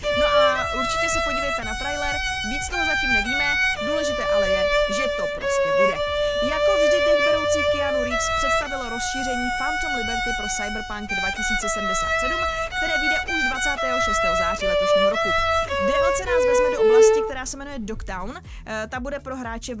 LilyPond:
\new Staff \with { instrumentName = "violin" } { \time 4/4 \tempo 4 = 111 d''4 e''2 fis''4~ | fis''4 g''4 fis''4 d''4~ | d''2 cis''4 d''4~ | d''2. e''4 |
fis''1~ | fis''8 g''8 fis''8 e''2 fis''8~ | fis''8 g''8 fis''8 e''4. d''4 | e''4 cis''4 b'4 a'4 | }